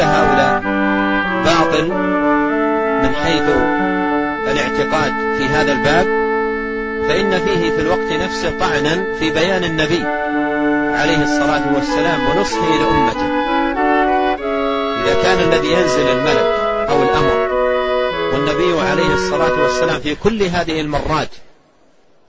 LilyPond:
<<
  \new Staff \with { instrumentName = "flute" } { \time 4/4 \tempo 4 = 96 g'4 b'4 cis''4 d''4 | e''4 fis''2 e''4~ | e''1~ | e''1 |
fis''2. gis''4 | a''4 gis''4 fis''4 e''4~ | e''4 dis''4 e''4 fis''8 e''8 | dis''4 cis''2 dis''4 | }
  \new Staff \with { instrumentName = "oboe" } { \time 4/4 d'4 g'2 a'4~ | a'1~ | a'1~ | a'1~ |
a'2. b'4 | cis''4 b'4 a'8 b'8 cis''4~ | cis''4 b'2 cis''4 | b'2 ais'4 b'4 | }
  \new Staff \with { instrumentName = "clarinet" } { \time 4/4 b4 d'4 e'4 d'4~ | d'8 cis'8 d'2 cis'4~ | cis'1~ | cis'1 |
d'1 | e'4 d'8 e'8 fis'4 gis'4 | fis'2 gis'4 fis'4~ | fis'4 gis'4 fis'2 | }
  \new Staff \with { instrumentName = "bassoon" } { \time 4/4 g,4 g4 fis8 e8 fis8 d8 | a4 d8 e8 fis8 d8 a4~ | a1~ | a1 |
d'8 d4. d'8 cis'8 b4 | a4 b8 cis'8 d'4 cis'4 | ais4 b4 ais8 gis8 ais4 | b4 e4 fis4 b4 | }
>>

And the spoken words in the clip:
هؤلاء باطل من حيث الاعتقاد في هذا الباب فإن فيه في الوقت نفسه طعنا في بيان النبي عليه الصلاة والسلام ونصحه لأمته. إذا كان الذي ينزل الملك أو الأمر والنبي عليه الصلاة والسلام في كل هذه المرات